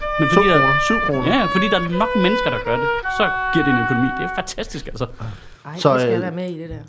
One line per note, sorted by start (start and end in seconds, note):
0.00 1.12 D5
1.12 1.87 C#5
1.91 2.64 B4
2.64 3.02 A#4
3.02 4.54 F#4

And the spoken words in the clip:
Men 2 fordi der, kroner, 7 kroner. Ja, fordi der er nok mennesker, der gør det, så giver det en økonomi. Det er fantastisk, altså. Ej, Så, det skal øh, jeg være med i det der.